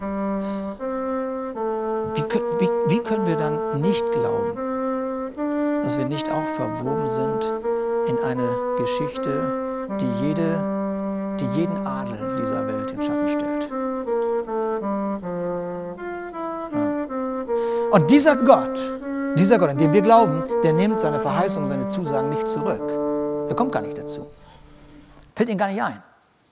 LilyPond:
\new Staff \with { instrumentName = "bassoon" } { \time 4/4 \tempo 4 = 79 g4 c'4 a4 ais4 | a4 ais4 c'4 d'4 | dis'4 a4 ais4 b4 | c'4 g2. |
c'4 d'4 c'8 ais8 a8 g8 | f4 f'8 e'8 d'8 c'8 ais4 | c'4 cis'4 d'8 c'8 ais8 a8 | g4 a4 d2 | }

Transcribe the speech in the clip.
wie, wie, wie können wir dann nicht glauben, dass wir nicht auch verwoben sind in eine Geschichte, die, jede, die jeden Adel dieser Welt in Schatten stellt? Ja. Und dieser Gott, dieser Gott, an dem wir glauben, der nimmt seine Verheißungen, seine Zusagen nicht zurück. Er kommt gar nicht dazu. Fällt ihm gar nicht ein.